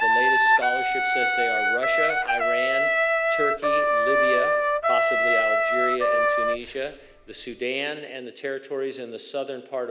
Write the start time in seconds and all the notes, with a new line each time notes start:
0.00 A5
0.61 F#5
1.81 E5
2.09 F#5
2.27 G5
2.39 E5
3.62 D5
4.82 E5
5.99 D5